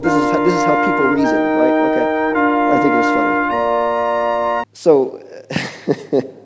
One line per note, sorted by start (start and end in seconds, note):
0.00 1.18 D4
0.00 1.16 F4
0.00 3.46 A#4
0.00 1.18 F5
1.16 2.31 D#4
1.16 2.33 D#4
1.22 2.34 G5
2.33 3.48 D4
2.33 4.64 F4
2.33 3.50 F5
3.49 4.64 A#3
3.49 4.64 D5
3.49 4.64 A#5